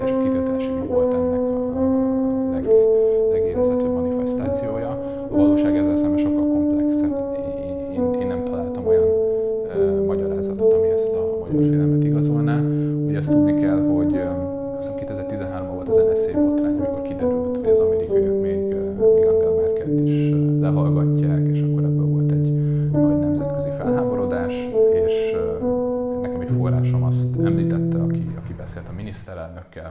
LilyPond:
\new Staff \with { instrumentName = "tuba" } { \time 4/4 \tempo 4 = 68 c'4 b4 c'4 a4 | b4 cis'4 d'2 | cis'4 b4 a4 g4 | a4 d2 d'4 |
cis'2 a8 d'8 cis'8 b8 | a8 g4 a4 d4.~ | d2 d'8 cis'8 b4 | a4 b4 b,4 e4 | }